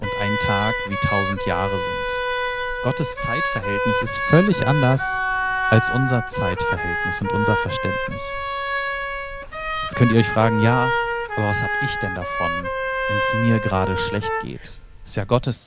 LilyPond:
\new Staff \with { instrumentName = "oboe" } { \time 4/4 \tempo 4 = 133 b'2 cis''4 b'4~ | b'2. cis''4 | b'4 cis''4 b'4 fis'4~ | fis'2 b'8 ais'8 gis'4 |
ais'4 c''4 cis''2~ | cis''4 dis''4 cis''8 gis'8 ais'4~ | ais'4 gis'2 cis''4 | c''2~ c''8 ais'4 a'8 | }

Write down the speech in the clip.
und ein Tag wie tausend Jahre sind. Gottes Zeitverhältnis ist völlig anders als unser Zeitverhältnis und unser Verständnis. Jetzt könnt ihr euch fragen, ja, aber was habe ich denn davon, wenn es mir gerade schlecht geht? Ist ja Gottes